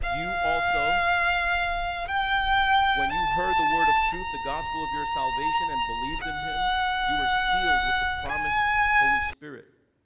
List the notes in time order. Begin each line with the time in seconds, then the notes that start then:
0.03 F5
2.07 G5
3.10 A5
4.13 A#5
6.21 F#5
8.28 G#5